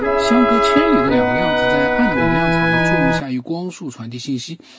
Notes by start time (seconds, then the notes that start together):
0.00 C#4 E4 G#4 E5
1.08 B3 D#4 B4 F#5
2.16 E3 E4 G#5
2.71 D#4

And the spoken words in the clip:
相隔千里的两个量子在暗能量场的作用下，以光速传递信息，